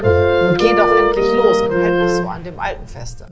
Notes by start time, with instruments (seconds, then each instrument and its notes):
0.00 tuba A3, horn F4 C5, oboe F5
0.58 tuba A#3, horn A#4, oboe D5
0.88 tuba A3
1.15 tuba G3, horn A#3, oboe D#5
1.69 tuba F3, horn F4, oboe C5
1.98 horn A4